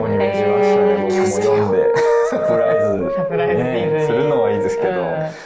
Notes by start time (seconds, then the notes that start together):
0.00 A#4
0.33 G#4
1.00 F#4
1.33 G#4
1.65 A#4
2.31 D#5
2.99 C#5
3.30 G#4
3.63 A#4